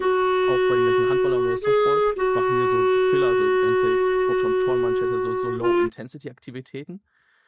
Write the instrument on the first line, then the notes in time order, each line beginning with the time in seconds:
clarinet
0.00 F#4
1.61 G#4
2.16 F#4
5.60 F4